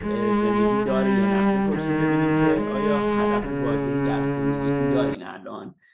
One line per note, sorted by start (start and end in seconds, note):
0.02 0.86 G#3
0.86 1.72 G3
1.74 2.57 D#3
2.57 3.42 G#3
3.43 5.14 C#3